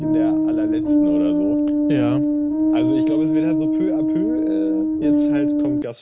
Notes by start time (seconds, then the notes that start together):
0.00 D#4
0.84 D4
2.49 D#4
5.01 D4